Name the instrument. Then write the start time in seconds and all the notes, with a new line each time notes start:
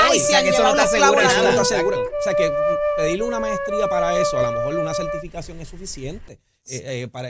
flute
0.00 D5
1.03 B4
2.11 D5
3.17 C#5
3.69 D5